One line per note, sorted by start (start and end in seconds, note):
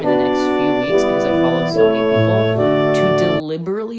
0.00 0.87 B3
0.00 0.85 D4
0.00 0.88 F#4
0.00 1.73 D5
0.88 1.30 G3
0.88 1.73 B3
0.88 2.55 E4
1.30 1.72 E3
1.73 3.40 A3
1.73 2.14 A3
1.73 2.57 C#5
2.14 2.56 A2
2.55 3.40 D3
2.55 3.39 F#4
2.55 3.40 D5